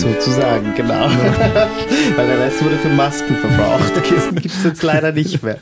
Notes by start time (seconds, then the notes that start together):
0.00 B3 D4 G#4 D5
0.32 F#4
0.61 C#4 E4 E5
1.24 A3 A4
1.86 D4 F#5
2.47 C#4 E4 G5
3.08 D4 F#5
3.70 A3 G4 E5
4.02 C#4